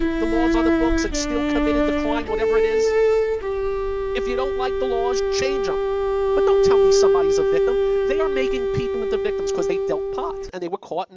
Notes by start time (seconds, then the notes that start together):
0.00 E4
1.11 D4
2.27 A4
3.41 G4